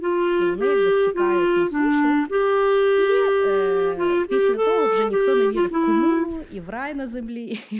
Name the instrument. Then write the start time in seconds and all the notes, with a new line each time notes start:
clarinet
0.00 F4
0.58 G4
1.14 F4
1.70 D4
2.29 G4
3.97 F4
4.28 G4
4.55 A4
5.10 G4
5.54 F4
5.70 E4